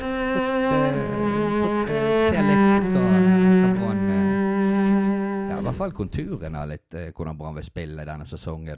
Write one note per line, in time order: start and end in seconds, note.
0.00 0.93 C4
0.93 1.87 G#3
1.87 2.34 A3
2.35 2.81 G3
2.81 3.75 F#3
3.76 5.64 G3